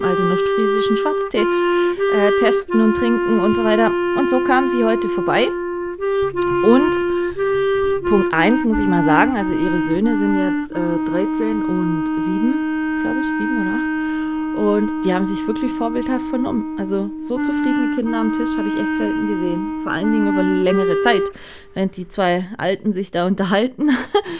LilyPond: \new Staff \with { instrumentName = "clarinet" } { \time 4/4 \tempo 4 = 90 g'2 f'4 g'4 | f'1~ | f'4 g'8 f'4. g'4 | f'8 dis'8 d'4 dis'4 d'4 |
dis'1~ | dis'1~ | dis'2 d'4 dis'4~ | dis'2 d'4 g'4 | }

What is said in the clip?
mal den ostfriesischen Schwarztee äh, testen und trinken und so weiter. Und so kam sie heute vorbei und Punkt 1 muss ich mal sagen, also ihre Söhne sind jetzt äh, 13 und 7, glaube ich, 7 oder 8. Und die haben sich wirklich vorbildhaft vernommen. Also so zufriedene Kinder am Tisch habe ich echt selten gesehen. Vor allen Dingen über längere Zeit, während die zwei Alten sich da unterhalten.